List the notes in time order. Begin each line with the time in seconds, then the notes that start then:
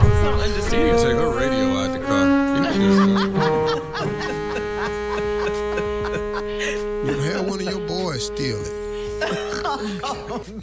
0.00 G#3
0.68 A#3
1.34 C4
2.02 C#4
2.71 G3
3.36 D#3
4.04 G#3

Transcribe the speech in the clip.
I just don't You need to take her radio out the car. You need to do something. you have one of your boys steal it. Oh